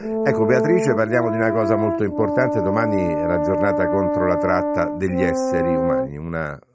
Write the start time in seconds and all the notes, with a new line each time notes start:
0.00 A3
1.01 E4
2.04 D4
5.07 C4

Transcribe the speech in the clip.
Ecco Beatrice, parliamo di una cosa molto importante, domani è la giornata contro la tratta degli esseri umani, una